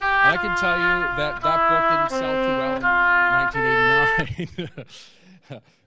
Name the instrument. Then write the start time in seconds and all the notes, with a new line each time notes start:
oboe
0.00 G4
0.34 F4
1.41 E4
2.10 C4
2.81 F4
3.53 A4